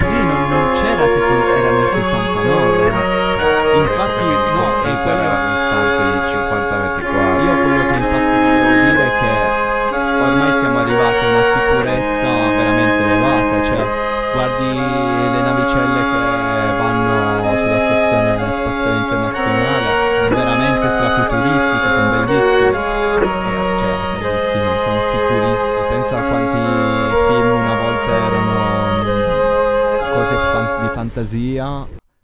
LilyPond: <<
  \new Staff \with { instrumentName = "oboe" } { \time 4/4 \tempo 4 = 62 cis''2. dis''8 fis''16 dis''16~ | dis''4 f''2~ f''16 cis''8.~ | cis''16 gis''2 f''4 fis''8.~ | fis''16 gis''2 dis''4 f''8.~ |
f''2 gis''4 f''4 | fis''4 gis''8 fis''8 f''4 fis''8 f''8 | dis''2. f''4~ | f''4 dis''2 f''4 | }
  \new Staff \with { instrumentName = "flute" } { \time 4/4 gis'4 ais'8 c''8 cis''2 | c''4 cis''2~ cis''16 gis'8.~ | gis'4~ gis'16 c''4 cis''4.~ cis''16~ | cis''16 c''2. cis''8.~ |
cis''2 dis''4 cis''4~ | cis''4 dis''4 cis''2~ | cis''4 c''2 cis''4~ | cis''2 c''4 cis''4 | }
  \new Staff \with { instrumentName = "cello" } { \time 4/4 f'2 gis'4 ais'4 | gis'2.~ gis'16 f'8.~ | f'16 dis'4 gis'2 ais'8.~ | ais'16 dis'2 gis'4.~ gis'16~ |
gis'1 | ais'4 gis'2 fis'8 gis'8 | ais'4 gis'2. | ais'2 gis'2 | }
  \new Staff \with { instrumentName = "bassoon" } { \time 4/4 cis'8 c'8 ais4 fis8 f8 fis8 dis8 | gis4 cis2~ cis16 cis'8.~ | cis'16 c'4 gis4 cis'4 ais8.~ | ais16 gis2. cis'8.~ |
cis'2 c'4 cis'4 | c'8 ais8 c'4 cis'8 c'8 ais8 gis8 | fis4 gis2 cis'8 c'8 | ais8 gis8 fis4 gis4 cis4 | }
>>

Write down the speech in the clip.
sì, non, non c'era tecnologia. Era nel 69. eh. Cioè, all'epoca Infatti, che i no, computer quello- erano in stanze di 50 metri quadri. Io quello che infatti ti volevo dire è che ormai siamo arrivati a una sicurezza veramente elevata, cioè guardi le navicelle che vanno sulla stazione spaziale internazionale, sono veramente strafuturistiche, sono bellissime. Eh, cioè, bellissime, sono sicurissime. Pensa a quanti film una volta erano mh, cose fan- di fantasia